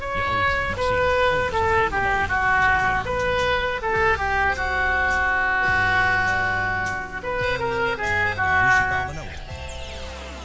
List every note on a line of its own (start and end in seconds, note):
0.00 0.76 C#5
0.76 1.52 B4
1.52 1.90 A4
1.91 2.28 G4
2.28 3.04 F#4
3.05 3.81 B4
3.81 4.17 A4
4.17 4.55 G4
4.56 7.22 F#4
7.23 7.58 B4
7.58 7.96 A#4
7.97 8.35 G#4
8.36 9.12 F#4